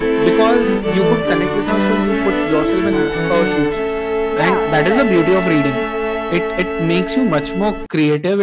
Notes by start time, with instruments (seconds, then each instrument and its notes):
0.00 cello A3, viola C4, violin E4 A4
0.60 cello G3, viola B3
0.82 cello F#3, viola A3, violin A4 D5
1.01 cello E3
1.23 cello D3, viola D4, violin G4
1.44 violin F#4
1.64 cello G3, violin B4 E5
2.06 cello A3, viola C#4, violin A4
2.27 cello B3, viola D4
2.46 cello C#4, viola E4
2.71 cello A3
2.90 cello D3, violin F#5
3.12 cello E3, viola D4
3.21 viola C#4
3.31 cello F#3, viola D4
3.51 cello D3
3.71 cello A3, viola C#4, violin E5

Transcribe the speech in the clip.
because you could connect with her so you put yourself in Ah. her shoes. Yeah, and that is the beauty of reading. It it makes you much more creative.